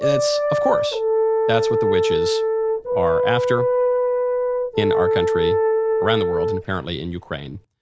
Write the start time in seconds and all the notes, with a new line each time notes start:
0.00 D5
0.91 A4
2.84 B4
4.74 A4